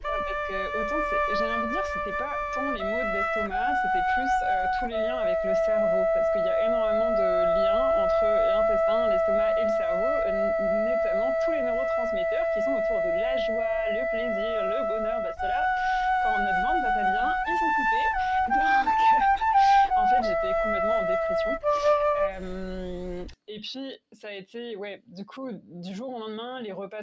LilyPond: \new Staff \with { instrumentName = "flute" } { \time 4/4 \tempo 4 = 86 d''1 | e''4 fis''2 e''4~ | e''1~ | e''1~ |
e''1~ | e''2 fis''2~ | fis''4 a''4 fis''8 g''8 a''8 g''16 a''16 | g''8 fis''8 e''2 d''4 | }